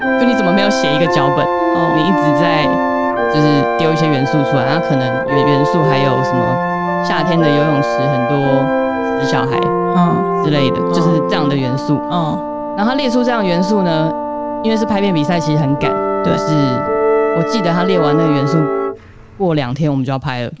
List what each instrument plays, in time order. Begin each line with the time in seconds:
0.00 tuba C4, trombone E4, horn C5, trumpet G5
1.02 trombone F4, tuba F4, trumpet A5
1.57 tuba E4
2.07 tuba D4, horn D5
2.61 tuba C4
3.15 tuba A#3, trumpet G5
4.20 trombone E4, horn C5
5.27 tuba A3, trombone F4, trumpet A5
5.79 tuba G3
6.32 tuba F3
6.84 horn D5
7.12 horn E5
7.36 tuba A#3, horn D5, trumpet G5
8.42 tuba C4, trombone E4, horn C5
8.94 horn A#4
9.47 tuba F3, trombone F4, trumpet F5
10.04 horn G4
10.51 trombone C4, horn A4
11.58 tuba A#3, trombone D4, horn A#4
15.79 tuba G3, trumpet E5
16.84 tuba A3, horn A4
17.90 trombone C#4
18.44 horn G4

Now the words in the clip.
就你怎么没有写一个脚本？哦，你一直在。就是丢一些元素出来，然后可能元元素还有什么夏天的游泳池很多死小孩，嗯之类的，嗯、就是这样的元素。嗯，然后他列出这样的元素呢，因为是拍片比赛，其实很赶。对，就是我记得他列完那个元素，过两天我们就要拍了。